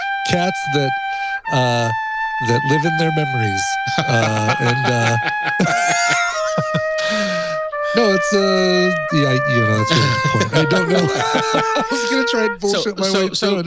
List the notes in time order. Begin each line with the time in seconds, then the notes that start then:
0.00 G5
1.44 A5
2.84 G5
4.24 G#5
5.63 F5
6.33 D#5
7.72 D5
8.39 D#5
9.09 D5
9.78 C5
10.52 A#4
10.87 G4
11.18 A4
11.88 A#4